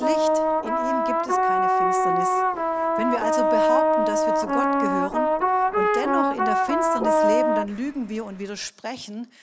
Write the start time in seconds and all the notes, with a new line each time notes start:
0.00 D#4
0.65 E4
1.28 F#4
2.56 E4
3.20 D#4
4.46 C#4
5.13 D#4
5.40 F#4
5.73 G#4
6.03 C#4
6.38 F#4
6.68 E4
7.03 D#4